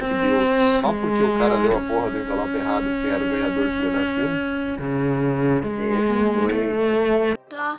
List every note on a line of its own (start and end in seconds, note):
0.00 0.83 C4
0.83 1.70 G#3
1.74 4.78 C#4
4.78 5.62 C#3
5.62 6.49 G#3
6.51 7.36 A3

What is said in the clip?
que deu só porque o cara leu a porra do envelope errado quem era o ganhador de melhor filme. Esse foi Só.